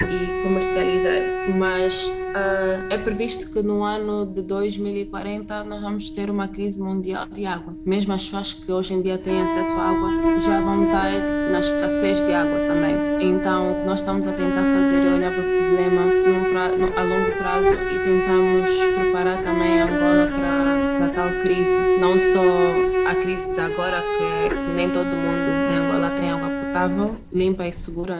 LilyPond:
\new Staff \with { instrumentName = "cello" } { \time 4/4 \tempo 4 = 71 fis'1 | dis'1~ | dis'2. e'4~ | e'4 d'2.~ |
d'4 cis'4 fis'2 | a'8 g'8 fis'2 e'8 d'8 | cis'4 fis'2. | gis'4 cis'2. | }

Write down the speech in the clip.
e comercializar. Mas Uh, é previsto que no ano de 2040 nós vamos ter uma crise mundial de água. Mesmo as pessoas que hoje em dia têm acesso à água já vão estar na escassez de água também. Então, o que nós estamos a tentar fazer é olhar para o problema pra, no, a longo prazo e tentarmos preparar também a Angola para, para tal crise. Não só a crise de agora, que, é, nem todo mundo em Angola tem água potável, limpa e segura,